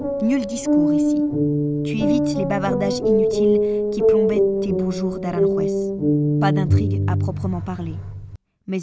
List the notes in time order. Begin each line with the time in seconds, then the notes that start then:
0.00 C#4
0.65 D4
1.32 D3
2.00 D4
2.33 C#4
2.67 B3
3.02 A3
3.32 G#3
3.99 A3
4.34 G3
4.69 F#3
5.35 G3
5.98 D3
6.68 G2